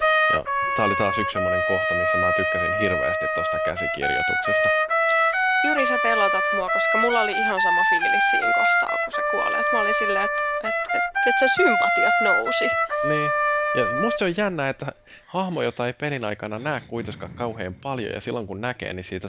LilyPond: \new Staff \with { instrumentName = "trumpet" } { \time 4/4 \tempo 4 = 135 dis''4 cis''2 dis''4~ | dis''1~ | dis''8 e''8 fis''4 dis''4 e''4 | fis''4 d''2 e''4 |
fis''8 g''8 a''4 g''4 f''4 | e''8 d''2.~ d''8 | e''8 f''8 g''4 f''2 | e''4 d''2. | }